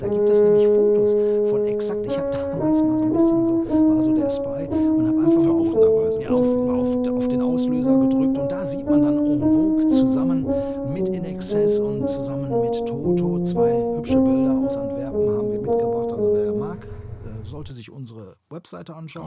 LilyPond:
\new Staff \with { instrumentName = "tuba" } { \time 4/4 \tempo 4 = 115 gis1 | cis'4 dis'4 e'4 dis'4 | cis'4 dis'4 e'4 a4 | b2. c'4 |
cis'4 d'4 dis'4 c'4 | cis'4 fis4 gis4 cis'4 | ais4 f4 ais4 c'4 | cis'4 gis4 ais4 gis4 | }